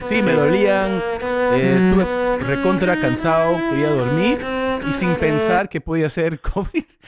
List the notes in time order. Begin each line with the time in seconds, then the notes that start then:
0.00 B3
0.81 A#3
1.21 B3
1.62 F#3
2.00 B3
2.41 C#4
2.82 D#4
3.18 E4
3.99 B3
4.41 C4
4.82 C#4
5.01 B3
5.19 A3